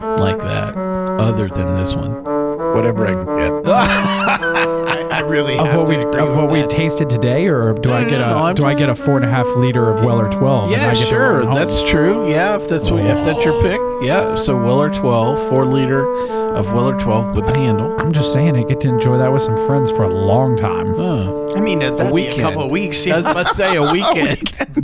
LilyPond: \new Staff \with { instrumentName = "bassoon" } { \time 4/4 \tempo 4 = 82 a8 gis8 fis4 cis4 d8 e8 | fis8 d8 g4 e4 d4~ | d2.~ d8. d'16~ | d'16 cis'8 b8 a8 g4 a4 d16~ |
d4.~ d16 d'8 ais8 b8 a8 g16~ | g8. a4 b8 a8 g4 a16~ | a8. d4 a2~ a16~ | a4 d2. | }